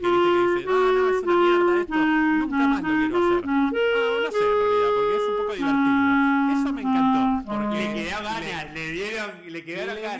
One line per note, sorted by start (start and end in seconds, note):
0.00 0.62 F4
0.63 1.23 F#4
1.23 1.84 F4
1.88 2.48 D#4
2.48 2.79 C#4
2.79 3.10 D#4
3.10 3.41 F4
3.42 3.71 C#4
3.71 4.30 A#4
4.30 5.54 G#4
5.58 6.80 C#4
6.80 7.42 C4
7.43 8.05 G#3